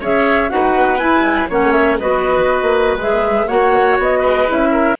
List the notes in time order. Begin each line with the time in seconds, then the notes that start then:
0.00 C#4 G#4 C#5 E5
0.49 D#4 F#4 B4 F#5
0.98 E4 G#5
1.49 A#3 C#4 C#5 F#5
1.72 E5
1.98 B3 F#4 B4 D#5
2.62 A#3
2.96 G#3 G#4 E5
3.47 A#3 F#4 C#5 F#5
3.98 B3 D#5
4.19 B4
4.46 C#4 E4 E5
4.71 A#4